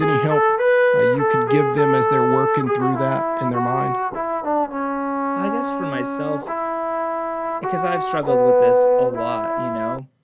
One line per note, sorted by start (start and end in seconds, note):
0.00 0.29 G#4
0.30 0.59 A4
0.59 1.17 B4
1.18 1.47 A4
1.47 1.76 G#4
1.76 2.64 A4
2.66 2.80 G#4
2.80 2.95 F#4
2.95 3.53 E4
3.53 4.12 F#4
4.14 4.44 E4
4.44 4.69 D4
4.69 6.46 C#4
6.47 7.62 E4
7.62 8.21 F#4
8.25 9.13 B3
9.13 9.99 E4